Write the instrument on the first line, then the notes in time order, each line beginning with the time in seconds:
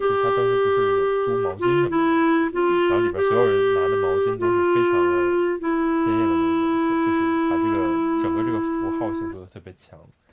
clarinet
0.00 G4
1.59 F4
1.88 E4
2.52 F4
3.14 G4
4.38 F4
5.59 E4